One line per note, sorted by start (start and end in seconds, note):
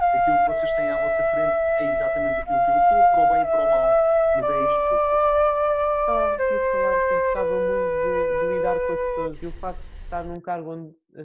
0.00 0.48 F5
0.48 2.45 E5
2.45 3.43 F5
3.43 4.41 E5
4.41 6.38 D5
6.38 7.35 C5
7.35 9.31 B4